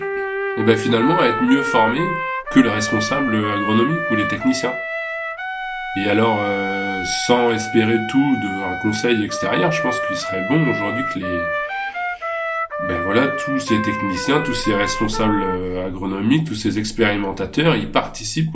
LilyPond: \new Staff \with { instrumentName = "trumpet" } { \time 4/4 \tempo 4 = 123 g'2 a'4 ais'4 | c''4 d''2 cis''4 | d''4 e''2 fis''4~ | fis''1~ |
fis''2. d''4~ | d''4 e''2 d''4 | g''8 f''8 e''4 d''2 | c''4 b'4 c''4 a'4 | }